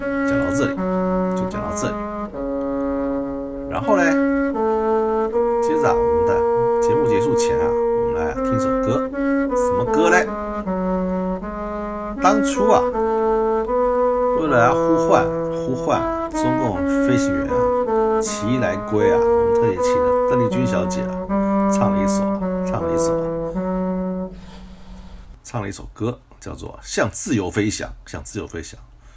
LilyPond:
\new Staff \with { instrumentName = "bassoon" } { \time 4/4 \tempo 4 = 79 cis'4 fis4 gis4 cis4~ | cis4 cis'4 a4 ais4~ | ais2. c'4 | cis'8 b8 a8 gis8 fis4 gis4 |
cis'8 b8 a4 b4 e4~ | e4 e'8 dis'8 cis'4 b8 a8 | gis4 ais4 b4 fis4 | g4. fis8 e4 fis4 | }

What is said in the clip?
讲到这里，就讲到这里。然后呢，接着啊我们的节目结束前啊，我们来听首歌，什么歌嘞？当初啊，为了要呼唤呼唤啊，中共飞行员啊，齐来归啊，我们特别请了邓丽君小姐啊，唱了一首啊，唱了一首啊，唱了一首歌，叫做《向自由飞翔》，向自由飞翔，